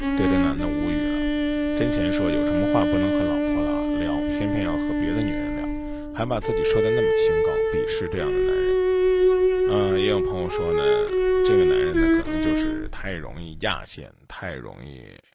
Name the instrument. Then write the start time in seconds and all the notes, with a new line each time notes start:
viola
0.00 C#4
0.56 D4
6.42 A4
8.17 F#4
10.49 G#4
11.08 F#4
11.93 E4
12.26 D#4